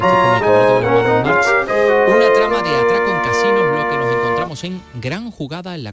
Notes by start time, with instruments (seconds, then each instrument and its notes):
0.00 tuba F#3, trombone F4, horn C#5, trumpet A#5
0.38 tuba G#3, trombone D#4, trumpet G#5
0.45 horn C5
0.82 tuba A#3, trombone C#4, horn A#4, trumpet F#5
1.04 tuba C4, trombone D#4
1.25 tuba C#4, trombone F4, horn G#4, trumpet F5
1.44 trombone G4, horn A#4
1.66 tuba G#3, trombone G#4, horn C5, trumpet D#5
1.88 trombone F#4
2.10 tuba A3, trombone F4
2.48 tuba A#3, horn A#4, trumpet D5